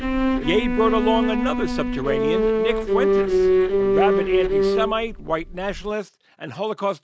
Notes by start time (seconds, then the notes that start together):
0.00 C4
0.42 B3
2.04 A3
2.87 G3
3.27 F#3
3.69 G3
4.27 F#3
4.49 G3